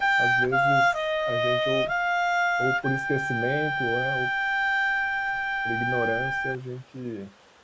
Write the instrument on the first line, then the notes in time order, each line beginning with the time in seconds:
clarinet
0.00 G5
0.51 F5
0.94 D#5
1.87 F5
2.82 G5